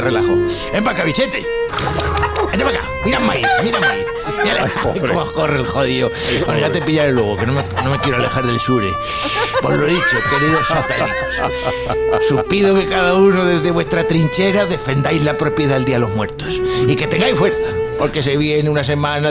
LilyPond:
\new Staff \with { instrumentName = "viola" } { \time 4/4 \tempo 4 = 106 f'4 c''4. ais'8 gis'4~ | gis'8 ais'8 c''4 ais'4. gis'8 | ais'1~ | ais'2 d''2~ |
d''4 c''4 d''4 c''4 | b'4 a'4 g'2~ | g'8 a'8 b'4 a'2~ | a'4 fis'4 a'2 | }